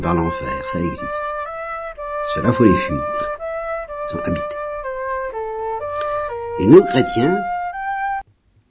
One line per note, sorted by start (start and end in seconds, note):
0.01 0.97 C5
0.97 1.45 D5
1.45 1.94 E5
1.97 2.43 D5
2.43 2.88 C5
2.88 3.36 D5
3.38 3.87 E5
3.87 4.83 D5
4.83 5.31 C5
5.32 5.80 A4
5.80 6.28 D5
6.28 6.76 A#4
6.77 7.72 F5
7.72 8.21 G5